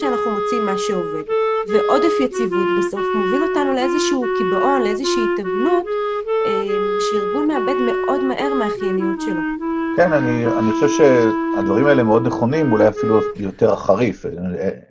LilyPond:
\new Staff \with { instrumentName = "clarinet" } { \time 4/4 \tempo 4 = 144 gis'2. a'4 | gis'4. fis'8 f'4 fis'4~ | fis'4 f'4 fis'2 | f'4 fis'4 gis'4 a'4 |
gis'2 fis'2 | gis'4 fis'8 e'8 dis'4 e'4 | dis'4 e'2.~ | e'2 dis'4 gis'4 | }